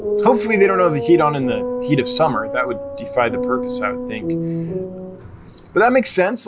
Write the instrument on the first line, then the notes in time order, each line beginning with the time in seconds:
tuba
0.00 G#3
0.45 A#3
1.41 B3
2.30 C#4
3.29 B3
4.20 E3
4.68 F#3